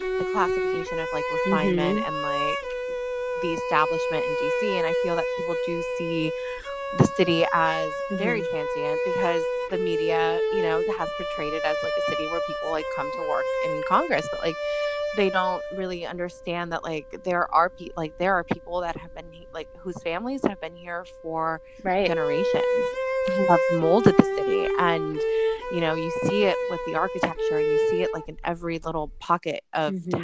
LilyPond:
\new Staff \with { instrumentName = "violin" } { \time 4/4 \tempo 4 = 68 fis'4 b'4 cis''4 b'4~ | b'2.~ b'8 cis''8~ | cis''4. b'4. a'4~ | a'8 d''2 c''4. |
d''2 c''2~ | c''1~ | c''4 b'4 c''4 g'4~ | g'8 a'8 b'2 a'4 | }